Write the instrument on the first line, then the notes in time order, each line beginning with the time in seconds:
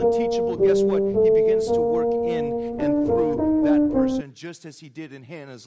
tuba
0.00 A#3
0.58 G3
1.14 A3
1.67 A#3
2.78 D4
3.08 A#3
3.37 D#4
3.62 D4
3.93 C4